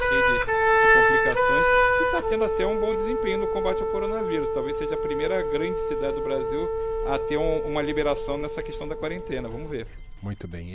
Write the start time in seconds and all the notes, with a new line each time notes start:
0.00 B4
0.47 A4
1.35 B4
2.22 A4